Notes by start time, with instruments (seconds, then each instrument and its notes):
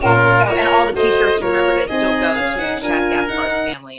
0.00 tuba A#2, horn C#4, oboe F4, violin A#4
0.46 tuba A#3, horn F4, oboe A#4, violin C#5
0.92 tuba A3, horn F#4, oboe C5, violin D#5
1.39 tuba A#3, horn F4, oboe A#4, violin C#5
1.87 tuba C4, horn D#4, oboe G#4, violin D#5
2.34 tuba C#4, horn C#4, violin F5
2.57 horn D#4, violin F#5
2.81 tuba D4, horn F4, oboe A#4, violin G#5
3.27 horn D#4, tuba D#4, violin F#5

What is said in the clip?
Yeah. So, and all the t-shirts, you remember, they still go to Shad Gaspard's family